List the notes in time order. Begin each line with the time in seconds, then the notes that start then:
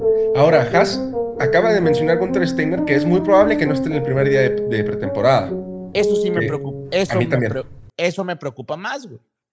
0.00 A3
0.46 A#3
0.70 G3
0.91 C4
1.12 A#3
1.36 A3
1.58 F3
1.82 A#3
2.28 C4
2.76 D4
3.17 D#4
3.41 D4
3.65 C4
3.91 A#3
4.15 G#3
5.02 C#4
5.48 F#3
5.95 G#3
6.41 C#3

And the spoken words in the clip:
Ahora, Haas acaba de mencionar Gunter Steiner que es muy probable que no esté en el primer día de, pretemporada. Eso sí me preocupa. Eso, me, eso me preocupa más, güey.